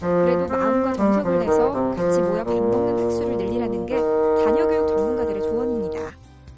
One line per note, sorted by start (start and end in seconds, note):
0.01 0.48 F3
0.48 0.97 C4
0.97 1.21 G3
1.23 1.45 F3
1.45 1.69 D#3
1.72 1.96 C3
1.96 2.43 F3
2.43 3.89 A#2
3.89 6.08 D#3